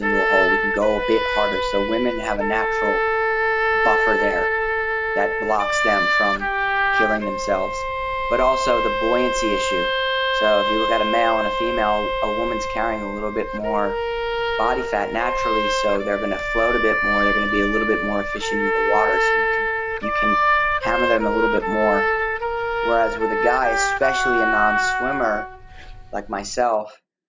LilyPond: \new Staff \with { instrumentName = "oboe" } { \time 4/4 \tempo 4 = 75 a'4 b'2 a'4~ | a'2. d''4 | g'4 c''2.~ | c''1~ |
c''4 ais'2 c''4 | d''2. a'4~ | a'4 d''4 c''8 ais'8 a'4 | ais'4 a'8 g'8 fis'2 | }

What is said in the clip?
into a hole. We can go a bit harder. So women have a natural buffer there that blocks them from killing themselves. But also the buoyancy issue. So if you look at a male and a female, a woman's carrying a little bit more body fat naturally, so they're going to float a bit more. They're going to be a little bit more efficient in the water. So you can you can hammer them a little bit more. Whereas with a guy, especially a non-swimmer like myself,